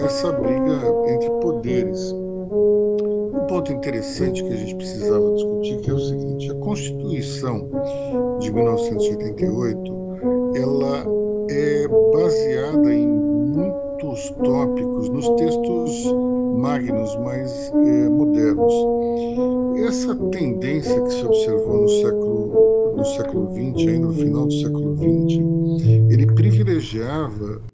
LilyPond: \new Staff \with { instrumentName = "tuba" } { \time 4/4 \tempo 4 = 72 cis'8 c'8 ais4 fis4 gis4 | cis'4 fis4 gis4 cis4~ | cis4~ cis16 cis'8 b8 ais8 gis8 fis8.~ | fis16 b4 gis4 a4 d'8.~ |
d'16 cis'4 b4 ais4 b8.~ | b16 cis'4 d'4 ais4 b8.~ | b16 fis8. b8 a8 gis4 a8 cis'8 | fis8 e8 d4 e4 a,4 | }